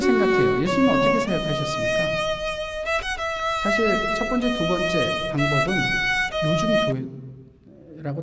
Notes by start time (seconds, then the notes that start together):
0.01 F#4
0.65 C#5
1.27 D#5
2.85 E5
3.01 F#5
3.18 E5
4.40 D#5
5.37 E5
5.67 F#5
6.31 D#5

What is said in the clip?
생각해요. 예수님은 어떻게 사역하셨습니까? 사실 첫 번째, 두 번째 방법은 요즘 교회라고